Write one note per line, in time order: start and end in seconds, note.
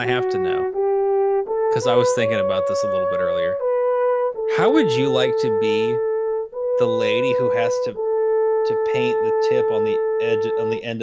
0.01 0.73 F#4
0.73 1.45 G4
1.46 1.81 A4
1.81 2.17 B4
2.17 3.60 C#5
3.60 4.32 B4
4.34 6.51 A4
6.52 7.95 B4
7.95 10.84 A4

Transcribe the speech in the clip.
I have to know because I was thinking about this a little bit earlier. How would you like to be the lady who has to to paint the tip on the edge on the end